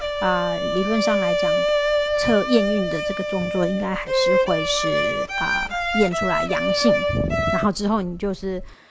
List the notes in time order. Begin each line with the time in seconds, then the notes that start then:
0.00 D5
4.07 C5
4.46 D5
5.28 G5
5.70 F5
6.11 E5
6.48 D5
7.29 E5